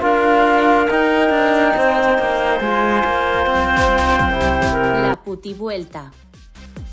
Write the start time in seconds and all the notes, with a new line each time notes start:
0.00 D4 F4 A#4 F5
0.90 D#4 G5
1.29 D4
1.75 C4 C5
2.18 A#3
2.60 G#3 F4 G#5
3.04 A#3
3.45 C4 G5
4.31 C3 E4
4.72 A#4